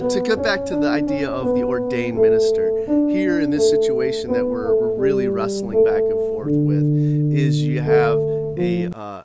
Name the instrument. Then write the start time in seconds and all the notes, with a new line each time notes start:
tuba
0.00 B3
0.36 C#4
0.71 D4
1.06 C#4
1.43 B3
2.15 A3
2.87 D4
3.56 A3
4.28 B3
4.63 A3
4.98 G3
5.72 A3
6.43 D3
7.85 A3
8.56 F3